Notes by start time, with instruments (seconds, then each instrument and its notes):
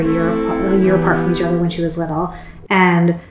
0.00 double bass A3, viola C4 E4, clarinet A4
0.81 double bass E3, viola B3, clarinet G4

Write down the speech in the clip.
a year a year apart from each other when she was little. And